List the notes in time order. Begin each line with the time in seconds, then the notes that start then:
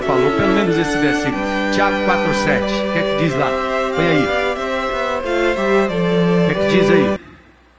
0.00 C#4 F#4 A4 E5
0.32 E4
0.62 D4
0.70 F#5
1.31 G3 B4 G5
2.60 G4 D5
3.26 C4 C5 E5
3.92 D5 F5
4.24 B3
4.55 C4 C5 E5
4.91 B3
5.23 A3 F4 F5
5.55 G3 G4 E5
5.88 F3 A4 D5
6.52 G3 G4 B4